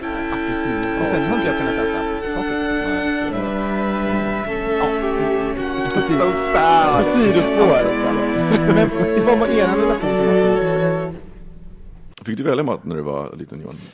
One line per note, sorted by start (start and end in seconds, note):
0.00 2.22 C#4
0.00 2.22 E4
0.00 3.34 A4
0.00 2.20 G5
2.20 3.33 D4
2.20 3.31 F#5
2.26 4.45 D4
3.32 4.44 G3
3.32 4.46 B4
3.32 5.54 E5
4.45 5.56 A3
4.45 6.67 C#4
4.45 5.00 A4
5.00 5.56 G4
5.56 6.66 A#3
5.56 7.77 F#4
5.56 6.11 F#5
6.11 6.66 E5
6.66 7.21 B3
6.66 7.22 D4
6.66 8.89 D5
7.22 7.78 A3
7.22 7.77 C#4
7.77 8.35 G#3
7.77 8.88 B3
7.77 9.44 E4
8.35 8.89 E3
8.89 9.43 A3
8.89 9.44 A3
8.89 10.00 C#5
9.43 9.99 G#3
9.43 9.99 C#4
9.43 9.72 F#4
9.73 10.00 G#4
9.99 10.58 F#3
9.99 11.10 F#4
9.99 11.11 A4
9.99 10.55 D5
10.55 11.13 E3
10.55 11.10 C#5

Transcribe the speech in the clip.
apelsinen. Och Ja, sen har inte jag kunnat äta paprika sen dess. Eh, ehm, ja, på, sid, So på sad! sidospår Alltså, liksom. ja. Men vad var er relation till mat när ni växte upp? Fick du välja mat när du var liten Johan?